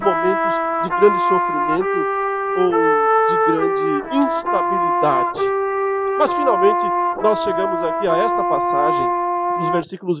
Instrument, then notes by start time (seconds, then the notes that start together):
trombone
0.00 E4
0.90 F4
1.80 G4
2.71 A4
3.58 G4
4.03 E4
4.45 F4
5.37 G4
6.26 F4
7.20 E4
8.07 F4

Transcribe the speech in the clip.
momentos de grande sofrimento ou de grande instabilidade. Mas finalmente nós chegamos aqui a esta passagem, dos versículos